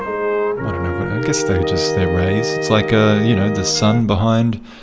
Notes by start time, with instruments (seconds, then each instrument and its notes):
0.00 tuba G#3, trombone D#4, horn G#4, trumpet C5
0.56 tuba C#3, trombone C#4, horn F4, trumpet A#4
1.08 tuba D#3, trombone A#3, horn G4
1.61 trumpet D#5
3.74 horn G#4, trumpet F5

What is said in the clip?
I don't know, but I guess they're just they're rays. It's like uh, you know the sun behind